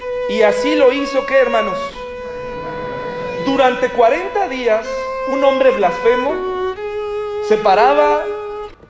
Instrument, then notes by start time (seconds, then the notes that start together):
violin
0.00 B4
0.95 C#5
1.94 B4
4.83 C5
5.80 B4
6.28 F#4
6.76 G#4